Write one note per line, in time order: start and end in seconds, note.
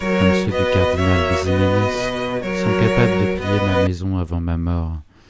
0.00 0.49 F#3
0.00 3.87 F#4
0.00 0.46 A#4
0.00 0.48 C#5
0.49 0.98 B3
0.49 0.97 B4
0.49 0.96 D#5
0.96 1.46 A#3
0.96 1.45 C#5
0.96 1.44 E5
1.45 1.94 B3
1.45 2.42 B4
1.45 2.41 D#5
1.94 2.42 B2
2.41 3.37 F#3
2.41 3.39 A#4
2.41 3.38 C#5
3.37 3.85 B3
3.37 3.87 B4
3.37 3.87 D#5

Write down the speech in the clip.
comme ceux du cardinal Ximénez, sont capables de piller ma maison avant ma mort,